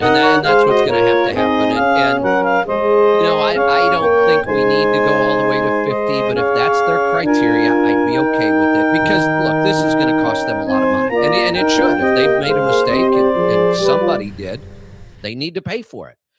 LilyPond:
<<
  \new Staff \with { instrumentName = "clarinet" } { \time 4/4 \tempo 4 = 135 fis''4 f''8 dis''8 cis''4 dis''4 | f''4 fis''8 f''8 dis''2 | f''4 g''4 gis''2~ | gis''4~ gis''16 dis''4 f''4.~ f''16~ |
f''16 gis''2 g''4.~ g''16~ | g''1 | gis''4 ais''4 g''2 | f''4 dis''8 d''2~ d''8 | }
  \new Staff \with { instrumentName = "saxophone" } { \time 4/4 dis''8 cis''8 c''4 ais'4 gis'4~ | gis'4 ais'4 c''2 | cis''2 c''2~ | c''2~ c''16 cis''4.~ cis''16~ |
cis''16 ais'2.~ ais'8.~ | ais'1 | c''4 d''4 ais'4 dis''4 | c''2. b'4 | }
  \new Staff \with { instrumentName = "horn" } { \time 4/4 ais'4 gis'8 fis'8 f'4 dis'4 | cis'2 gis'2~ | gis'4 ais'4 dis'2~ | dis'4~ dis'16 gis'2~ gis'8.~ |
gis'16 f'2 dis'4.~ dis'16~ | dis'1~ | dis'4 f'4 dis'8 f'8 g'4 | gis'4 g'4 gis'4 g'8 f'8 | }
  \new Staff \with { instrumentName = "tuba" } { \time 4/4 dis'4 gis4 ais4 c'4 | cis'4 fis4 gis2 | cis'4 ais4 gis2~ | gis2~ gis16 cis'4.~ cis'16~ |
cis'16 d'2 dis'4.~ dis'16~ | dis'16 dis4.~ dis16 dis'4 cis'4 | c'4 ais4 dis'8 d'8 c'8 ais8 | gis8 ais8 c'4 f4 g4 | }
>>